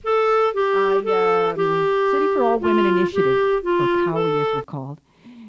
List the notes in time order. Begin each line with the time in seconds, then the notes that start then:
0.04 A4
0.54 G4
1.03 A4
1.55 G4
2.59 F4
3.12 G4
3.62 F4
4.12 A4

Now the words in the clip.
I um, City for All Women Initiative, or CAWI as we're called,